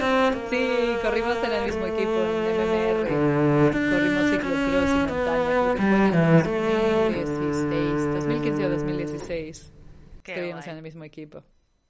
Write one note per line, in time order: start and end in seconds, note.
0.00 0.33 C4
0.33 1.69 A#3
1.69 3.06 A3
3.08 3.72 D3
3.72 4.40 D4
4.42 5.08 C#4
5.08 5.76 B3
5.78 6.12 G3
6.12 6.45 E3
6.45 7.13 A3
7.14 9.19 D3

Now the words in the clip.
Sí, corrimos en el mismo equipo, en MMR. Corrimos ciclocross y montaña. Creo que fue en el 2016, 2015 o 2016. Estuvimos en el mismo equipo